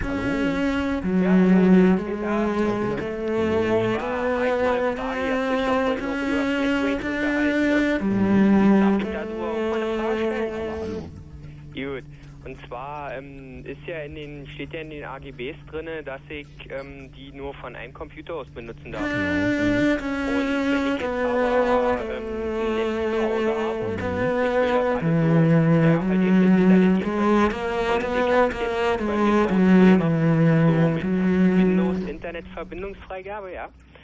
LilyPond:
\new Staff \with { instrumentName = "cello" } { \time 4/4 \tempo 4 = 60 cis'4 fis4 gis4 a4 | b4 c'4 cis'4 d'4 | g4 a2 d4~ | d1~ |
d2. d'4 | cis'4 b4 a2 | b4 e4 fis4 gis8 ais8 | b8 ais8 gis8 fis8 e4 fis4 | }